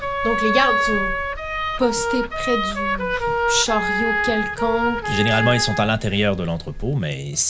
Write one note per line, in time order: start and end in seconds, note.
0.00 1.36 C#5
1.36 1.80 D#5
1.80 2.26 A#4
2.30 2.74 D#5
2.74 2.97 C#5
2.98 3.20 B4
3.20 3.65 A#4
3.66 4.57 G#4
4.57 5.02 A#4
5.02 5.93 G#4